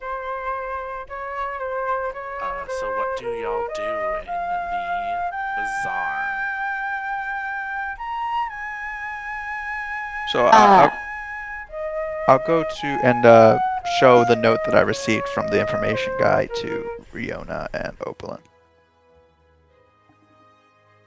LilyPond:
\new Staff \with { instrumentName = "flute" } { \time 4/4 \tempo 4 = 113 c''2 cis''4 c''4 | cis''4 c''4 ais'4 dis''4 | f''2 g''2~ | g''2. ais''4 |
gis''1~ | gis''2 dis''2 | gis''4 fis''4 f''4 dis''4 | cis''4 dis''4 c''4 ais'4 | }